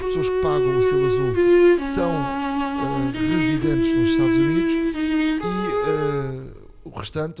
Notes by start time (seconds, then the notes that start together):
0.00 F#4
1.35 F4
1.78 C#4
3.14 D#4
3.61 E4
4.94 D#4
5.40 G#4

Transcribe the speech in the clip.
pessoas que pagam o selo azul são uh, residentes nos Estados Unidos e uh, o restante,